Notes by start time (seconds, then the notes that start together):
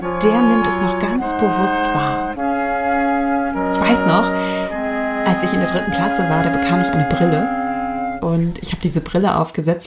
0.00 F3 F4 C#5 G#5
0.59 F#3
1.15 G#3 D#4 C5 F#5
2.34 C#4 G#4 F5
3.53 F#3 A#4 D#5
4.69 G#3 C4 G#4
5.87 C#3 C#4 F5
7.04 C4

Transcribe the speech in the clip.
der nimmt es noch ganz bewusst wahr. Ich weiß noch, als ich in der dritten Klasse war, da bekam ich eine Brille und ich habe diese Brille aufgesetzt.